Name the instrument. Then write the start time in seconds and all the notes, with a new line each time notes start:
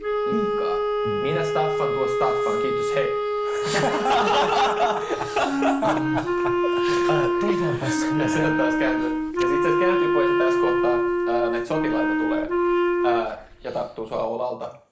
clarinet
0.00 G#4
5.44 C#4
5.82 D#4
6.23 F4
7.81 D#4
9.33 F4
11.68 D#4
12.47 F4